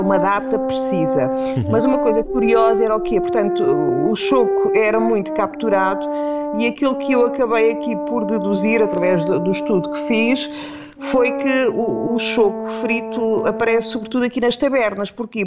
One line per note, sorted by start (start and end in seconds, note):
0.00 0.32 D4
0.35 1.62 C4
1.62 2.25 D4
2.25 2.89 G4
2.90 4.18 F4
4.18 4.83 G4
4.85 5.17 F4
5.17 5.50 D#4
5.50 6.78 D4
6.78 7.42 C#4
7.42 10.96 D4
10.96 11.60 C#4
11.60 14.18 A3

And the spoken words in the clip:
uma data precisa. Uhum. Mas uma coisa curiosa era o quê? Portanto, o choco era muito capturado e aquilo que eu acabei aqui por deduzir, através do, do estudo que fiz, foi que o, o, choco frito aparece sobretudo aqui nas tabernas. Porquê?